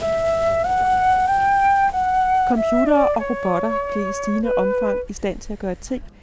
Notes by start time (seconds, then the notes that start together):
0.00 E5
0.63 F#5
1.26 G5
1.91 F#5
2.55 E5
2.85 D5
3.18 C#5
4.42 B4